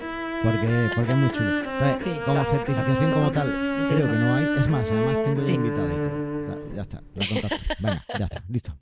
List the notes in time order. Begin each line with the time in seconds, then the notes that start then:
0.00 E4
0.69 F4
1.06 E4
1.33 D4
1.65 C4
2.02 A#3
2.66 C4
3.36 C#4
4.01 D4
4.69 A3
5.35 D3